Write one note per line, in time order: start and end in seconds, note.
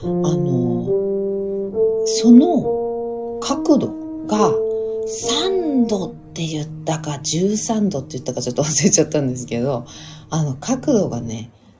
0.02 0.85 F3
0.85 1.72 G3
1.73 2.60 A3
2.62 3.49 A#3
3.49 4.34 D#4
4.34 5.21 A3
5.22 6.09 A#3
6.09 11.30 D#3